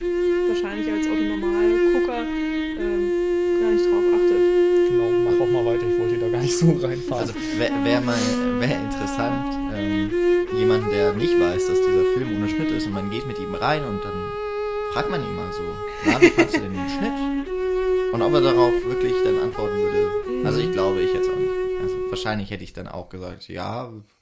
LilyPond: \new Staff \with { instrumentName = "viola" } { \time 4/4 \tempo 4 = 86 f'4 dis'4 f'4 dis'4 | f'1~ | f'2~ f'8 dis'8 cis'8 b8~ | b8 cis'4. dis'8 f'8 fis'8 gis'8 |
f'8 fis'4 dis'4 gis'4.~ | gis'1 | cis'4 fis'4 f'4 fis'4 | gis'4 fis'2. | }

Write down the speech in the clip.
wahrscheinlich als Autonormal-Gucker ähm, gar nicht drauf achtet. Genau, mach auch mal weiter, ich wollte da gar nicht so reinfahren. also wäre wär mal wär interessant, ähm, jemanden, der nicht weiß, dass dieser Film ohne Schnitt ist und man geht mit ihm rein und dann fragt man ihn mal so, na, wie fandst du denn den Schnitt? Und ob er darauf wirklich dann antworten würde. Also ich glaube, ich hätte es auch nicht. Also wahrscheinlich hätte ich dann auch gesagt, ja,